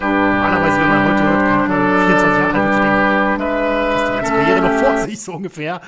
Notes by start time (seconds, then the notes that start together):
0.00 G2 D4 G4 B4
0.86 G3
1.25 C5
1.66 F#3 A4 D5
2.53 G3 G4 B4
3.37 G#3 B4 E5
4.21 A3 C#4 A4
4.61 G4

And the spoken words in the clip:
normalerweise, wenn man heute hört, keine Ahnung, 24 Jahre alt, wird so denken, ah, fast die ganze Karriere noch vor sich, so ungefähr.